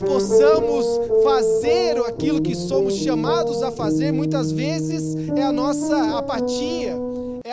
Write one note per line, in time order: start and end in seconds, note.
0.00 0.28 G3
0.29 0.57 A3
0.57 1.08 A#3
1.08 1.62 A3
1.62 2.16 A#3
2.18 2.43 D#3
2.43 2.71 F3
2.71 2.97 G3
2.97 3.24 D#3
3.24 3.78 A#3
3.79 5.28 D#3
5.28 5.81 D4
5.81 6.08 D#4
6.09 6.34 C#4
6.34 7.42 B3